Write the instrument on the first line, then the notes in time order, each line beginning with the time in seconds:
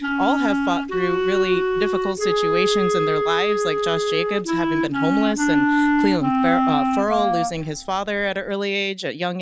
clarinet
0.00 C#4
0.88 F#4
2.17 G#4
4.45 E4
4.91 C#4
5.36 D4
6.20 C4
7.07 A#3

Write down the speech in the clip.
all have fought through really difficult situations in their lives, like Josh Jacobs having been homeless and Clelin Fer- uh, Ferrell losing his father at an early age, at young